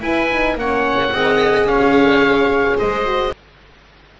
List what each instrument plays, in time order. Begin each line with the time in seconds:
0.00 double bass E4, horn E4, viola B4, oboe G#5
0.31 horn D#4
0.54 double bass A#3, horn C#4, viola C#5, oboe F#5
1.12 double bass C4, horn G#4, viola D#5
1.65 double bass C#4, viola C#5, oboe F5
2.77 double bass G#3, viola C5, oboe D#5
3.05 horn F#4